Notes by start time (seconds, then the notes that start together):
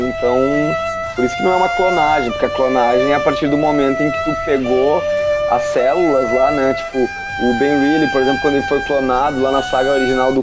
0.00 E5
1.15 F5
2.28 D5
3.44 E5
4.63 D5
5.77 E5
6.92 G5
9.23 F#5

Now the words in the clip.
Então por isso que não é uma clonagem, porque a clonagem é a partir do momento em que tu pegou as células lá, né? Tipo, o Ben Reilly, por exemplo, quando ele foi clonado lá na saga original do